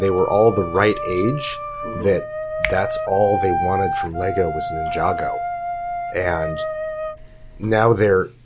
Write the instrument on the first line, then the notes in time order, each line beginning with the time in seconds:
flute
0.00 D5
2.05 D#5
3.06 G5
4.12 F5
6.14 D#5